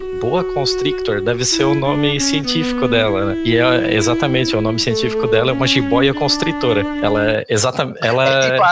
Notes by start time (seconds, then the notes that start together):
0.00 F#4
1.52 E4
1.85 D4
2.17 C#4
2.44 B3
3.06 E4
4.88 A3
5.50 C#4
6.13 D4